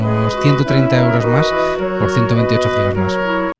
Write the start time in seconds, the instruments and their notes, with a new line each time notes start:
0.00 bassoon G#3, clarinet G#4, oboe B4, flute D#5
0.33 clarinet F#4
0.63 bassoon C#4, clarinet E4, flute E5
0.90 bassoon C#3, oboe A#4
1.18 bassoon D#3, clarinet F#4, oboe B4, flute D#5
1.49 bassoon E3
1.77 bassoon F#3, oboe A#4, flute C#5
2.35 bassoon B2, oboe B4, flute D#5
2.94 bassoon F#3, oboe A#4, flute C#5
3.24 clarinet E4